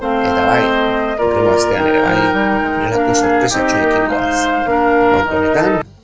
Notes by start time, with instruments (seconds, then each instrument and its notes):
0.00 bassoon A3, clarinet C4, oboe C5, flute F5
0.60 flute D#5
1.17 bassoon A#3, clarinet F4, oboe A#4, flute D5
1.74 bassoon D#3, clarinet D#4, flute G5
2.04 bassoon F3
2.33 bassoon G3
2.61 bassoon G#3
2.90 bassoon A#3, clarinet D4, flute F5
3.21 oboe G#4
3.50 bassoon C4, clarinet D#4, oboe G4, flute D#5
3.79 bassoon A#3
4.05 bassoon G#3, oboe C5, flute F5
4.65 bassoon A#3, clarinet D4, oboe A#4
5.22 bassoon D#3, clarinet D#4, flute D#5
5.56 oboe A4